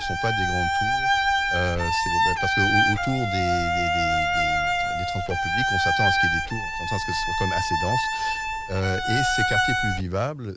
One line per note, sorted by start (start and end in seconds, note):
0.00 1.76 G5
1.79 2.36 A5
2.36 2.95 G5
2.96 5.29 F5
5.29 6.47 G5
6.49 8.81 A5
8.81 9.99 F#5